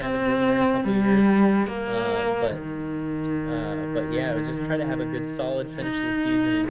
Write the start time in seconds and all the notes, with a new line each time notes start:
0.01 C4
0.84 G3
1.67 A#3
2.51 D#3
5.81 D#4